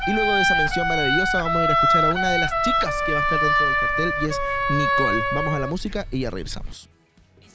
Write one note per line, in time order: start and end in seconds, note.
0.00 0.70 G5
0.70 1.42 F#5
1.44 2.14 E5
2.14 2.50 F#5
2.50 2.85 E5
2.85 4.28 D5
4.29 5.71 C#5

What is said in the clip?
Y luego de esa mención maravillosa, vamos a ir a escuchar a una de las chicas que va a estar dentro del cartel y es Nicole. Vamos a la música y ya regresamos.